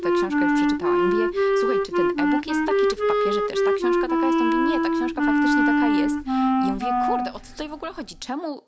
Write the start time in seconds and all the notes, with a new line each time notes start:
0.00 F4
0.27 D4
0.79 F4
1.32 G4
1.90 F4
2.14 D4
2.45 D#4
2.67 G4
2.96 G#4
3.52 G4
3.79 F4
4.06 E4
5.14 D4
6.23 C4
6.77 B3